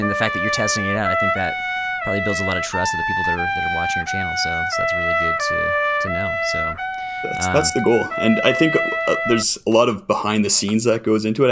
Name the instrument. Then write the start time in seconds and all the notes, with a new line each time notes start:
trumpet
0.01 D5
1.03 E5
1.35 F#5
2.00 E5
2.72 A5
3.37 G5
4.06 F#5
4.71 E5
5.39 D5
6.06 E5
6.78 F#5
8.09 E5